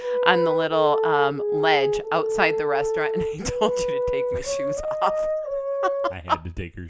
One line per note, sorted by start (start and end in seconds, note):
0.00 0.68 B4
0.69 1.34 A4
1.34 2.02 G#4
2.02 3.39 A4
3.42 4.43 B4
4.43 4.77 C#5
4.77 5.45 D#5
5.45 6.13 C#5